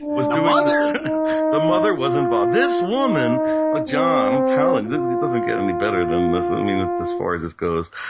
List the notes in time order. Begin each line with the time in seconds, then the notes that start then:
0.00 D4
0.97 D#4
1.93 F4
2.90 D#4
3.86 C4
4.83 F4